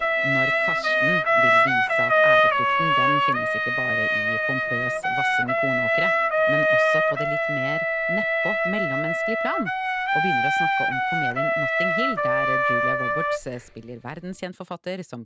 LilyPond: \new Staff \with { instrumentName = "trumpet" } { \time 4/4 \tempo 4 = 143 e''2 dis''4 e''4 | fis''8 e''8 dis''4 cis''2 | dis''1 | fis''4 e''2 dis''4~ |
dis''4 e''2.~ | e''2. fis''4 | g''2 fis''4 e''4~ | e''4 d''2. | }